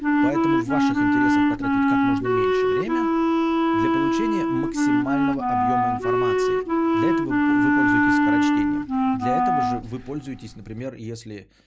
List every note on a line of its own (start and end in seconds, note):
0.00 0.31 D4
0.31 0.62 E4
0.66 0.92 C#4
0.92 1.56 D4
1.58 2.21 C#4
2.21 2.84 F#4
2.85 4.73 E4
4.73 5.03 D4
5.03 5.35 C#4
5.37 5.99 B3
5.99 6.62 F#4
6.66 7.27 E4
7.27 8.84 D4
8.86 9.17 C4
9.17 9.80 B3